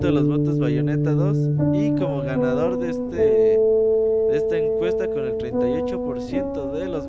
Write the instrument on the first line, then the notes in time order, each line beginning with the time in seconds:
tuba
0.00 D3
1.58 D4
1.98 C#4
2.34 B3
3.16 A3
5.52 B3
6.32 C#4